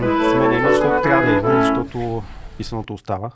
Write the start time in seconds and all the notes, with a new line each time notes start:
0.00 G#3 E4 B4
0.17 A3 C#5
0.42 A4
0.61 D3 F#4 B4
0.79 B3 G#4
0.88 F#4
1.02 E3 E4 G#4
1.21 D4
1.41 A2 C#4 E4 A4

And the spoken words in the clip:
М, За мен има, защото трябва да има и защото писаното остава.